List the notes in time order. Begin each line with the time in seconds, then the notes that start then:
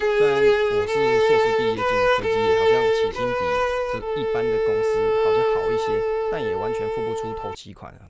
0.00 G#4
0.86 A4
1.77 B4
2.22 A4
3.14 B4
4.00 A4